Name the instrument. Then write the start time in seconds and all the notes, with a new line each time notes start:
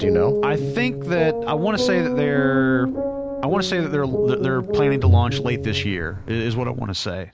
tuba
0.00 G#3
0.58 C#3
1.16 A#3
1.76 B3
2.34 C4
2.94 C#4
3.48 F#3
4.11 G#3
4.38 F#3
4.67 G#3
5.01 F#2
5.27 C#3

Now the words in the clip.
Do you know? I think that I want to say that they're I want to say that they're they're planning to launch late this year is what I want to say.